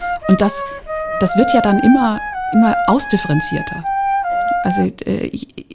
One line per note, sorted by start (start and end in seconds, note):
0.00 0.20 F5
0.21 0.39 D#5
0.39 0.81 C#5
0.85 1.28 D#5
1.28 1.67 F5
1.67 2.09 G5
2.12 2.33 G#5
2.33 2.53 F#5
2.53 2.95 F5
2.97 3.81 G#5
3.82 4.23 G5
4.23 4.63 F5
4.63 4.84 G5